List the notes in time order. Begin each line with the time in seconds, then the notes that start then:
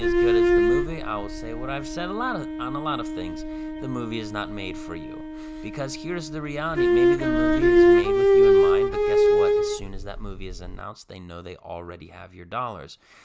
0.00 F4
0.86 D#4
6.75 F4
7.19 D#4
7.61 F4
8.04 G4
8.91 G#4